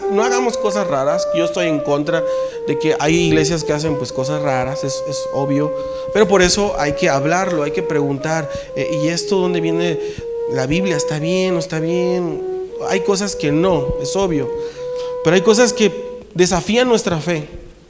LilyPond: \new Staff \with { instrumentName = "horn" } { \time 4/4 \tempo 4 = 118 g'4 c''4 d''4 dis''8 d''8 | c''4 ais'4 g'4 a'8 b'8 | c''1~ | c''4 cis''4. c''8 ais'4 |
dis''8 cis''8 c''4 gis'2 | ais'4 b'4 cis''4 b'4 | fis'4 ais'4 b'2 | ais'4 b'2. | }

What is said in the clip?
no hagamos cosas raras, yo estoy en contra de que hay iglesias que hacen pues cosas raras, es, obvio, pero por eso hay que hablarlo, hay que preguntar, eh, ¿y esto dónde viene? ¿La Biblia está bien o está bien? hay cosas que no, es obvio, pero hay cosas que desafían nuestra fe.